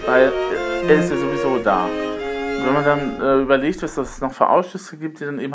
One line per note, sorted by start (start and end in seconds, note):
0.00 0.24 C4
0.00 0.55 F#4
0.00 0.28 A4
0.00 0.55 D#5
0.24 0.52 A#3
0.24 0.53 A#4
0.53 0.82 A3
0.53 1.65 F4
0.53 1.08 C5
0.53 0.82 F5
0.82 1.10 F3
0.82 1.09 D#5
1.08 1.64 A#3
1.08 1.63 A#4
1.08 1.65 C#5
1.64 2.19 C4
1.64 2.18 D#4
1.64 3.31 G#4
1.64 2.18 D#5
2.18 3.28 C#4
2.18 3.29 C#4
2.18 3.28 F5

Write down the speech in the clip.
Weil äh, er ist ja sowieso da. Und wenn man dann äh, überlegt, was es noch für Ausschüsse gibt, die dann eben